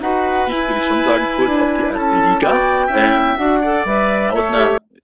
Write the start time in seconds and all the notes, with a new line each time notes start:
0.00 D#4 F#4 B4 F#5
0.48 E4 G#5
1.46 D4
1.94 C#4 A4 A5
2.41 B3 F#4 D5 G5
2.86 C#4 E4 E5
3.37 D4 F#4 F#5
3.61 A4 D5
3.85 G3 B4 E5
4.32 A3 A4 C#5
4.56 G4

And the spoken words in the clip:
auf Sicht, würde ich schon sagen, Kurs auf die erste Liga. Ähm, aus einer,